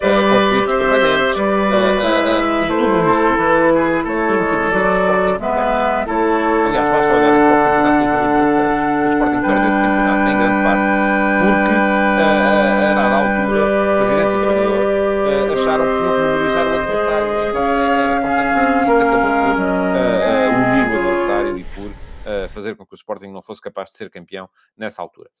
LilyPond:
<<
  \new Staff \with { instrumentName = "flute" } { \time 4/4 \tempo 4 = 89 d''4 e''4 d''4 e''4 | c''4 b'4 cis''4 d''4 | e''4 cis''4 fis''2~ | fis''2 g''2~ |
g''1 | d''2. dis''4~ | dis''2 f''2~ | f''4 dis''2 cis''4 | }
  \new Staff \with { instrumentName = "oboe" } { \time 4/4 b'4 c''4 b'2~ | b'8 a'4 gis'8 a'2 | b'4 a'2.~ | a'2 b'2~ |
b'1~ | b'2. c''4~ | c''2 cis''4 gis'4 | ais'2 gis'2 | }
  \new Staff \with { instrumentName = "clarinet" } { \time 4/4 g'2~ g'8 fis'8 e'4~ | e'2. fis'4 | b4 e'4 d'2~ | d'1~ |
d'1 | g'1~ | g'4 gis'2 cis'4~ | cis'2 c'4 f'4 | }
  \new Staff \with { instrumentName = "bassoon" } { \time 4/4 g4 c'4 g4 gis4 | a4 e4 a8 gis8 fis4 | gis4 a4 d2~ | d2 g2~ |
g1~ | g2. c'4~ | c'4 gis4 cis'4. c'8 | ais8 gis8 fis4 gis4 cis4 | }
>>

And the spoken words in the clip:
conflitos permanentes, e tudo isso impedia o Sporting de ganhar. Aliás, basta olharem para o campeonato de 2016. O Sporting perde esse campeonato, em grande parte, porque, a, a, a dada altura, presidente e treinador Uh, acharam que tinham que menorizar o adversário em const uh, constantemente. E isso acabou por uh, unir o adversário e por fazer com que o Sporting não fosse capaz de ser campeão nessa altura.